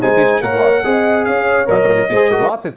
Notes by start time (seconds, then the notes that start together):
0.00 G#3 D#4 C5 G#5
0.40 A#3 A#4 C#5 F#5
0.83 C4 G#4 D#5
1.24 C#4 C#5 F5
1.66 F#3 A#4 D#5
2.09 G#3 G#4 C5
2.30 F#4 A#4